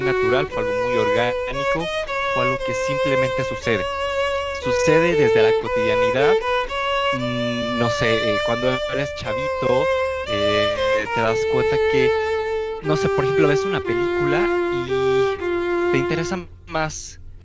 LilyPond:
\new Staff \with { instrumentName = "violin" } { \time 4/4 \tempo 4 = 117 fis'4 b'2 cis''8 dis''8 | cis''4 c''2 cis''4~ | cis''4 b'4 a'4 b'4 | a'8 b'8 cis''4 d''2~ |
d''2 c''2 | d''4 c''8 ais'8 a'2~ | a'4 g'2 f'4~ | f'4 g'4 f'2 | }